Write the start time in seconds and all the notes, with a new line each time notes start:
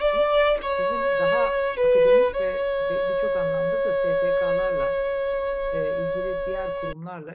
0.00 D5
0.62 C#5
1.76 B4
2.33 C#5